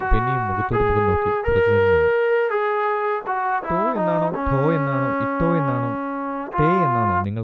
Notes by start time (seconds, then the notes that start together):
0.00 F#4
0.72 G#4
1.44 A#4
2.50 G#4
3.26 F#4
3.63 E4
3.96 D#4
4.34 C#4
6.52 F4